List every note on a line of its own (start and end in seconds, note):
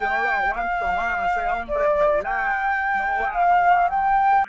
0.00 0.55 G5
0.55 1.66 F5
1.67 2.22 D5
2.23 3.33 G5
3.33 3.89 F5
3.89 4.44 G5